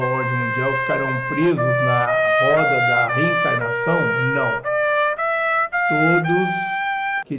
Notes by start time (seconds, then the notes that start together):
0.00 C5
1.57 D5
2.06 D#5
2.57 F5
3.08 D5
3.60 A#4
4.64 D5
5.17 E5
5.72 F5
6.24 G5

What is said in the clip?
ordem mundial ficarão presos na roda da reencarnação? Não todos que